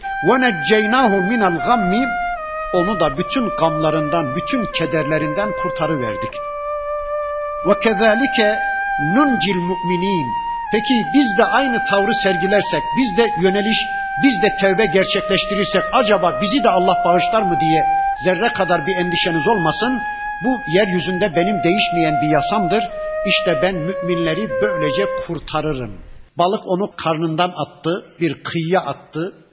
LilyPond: \new Staff \with { instrumentName = "flute" } { \time 4/4 \tempo 4 = 76 g''2 f''4 dis''4 | d''2 c''2 | d''2 g''2 | ais''4. gis''8 g''2 |
ais''8 gis''8 g''2 dis''4~ | dis''4 f''4 g''4 gis''4~ | gis''2. f''4~ | f''4 dis''4 cis''4 c''4 | }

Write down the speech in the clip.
Ve necceynahu minel gammi onu da bütün gamlarından, bütün kederlerinden kurtarıverdik. Ve kezalike nuncil müminin. Peki biz de aynı tavrı sergilersek, biz de yöneliş, biz de tevbe gerçekleştirirsek acaba bizi de Allah bağışlar mı diye zerre kadar bir endişeniz olmasın. Bu yeryüzünde benim değişmeyen bir yasamdır. İşte ben müminleri böylece kurtarırım. Balık onu karnından attı, bir kıyıya attı.